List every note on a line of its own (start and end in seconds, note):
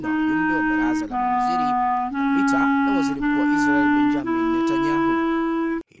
0.00 1.05 D#4
1.09 2.10 B3
2.10 3.15 C#4
3.18 4.22 D4
4.22 5.80 E4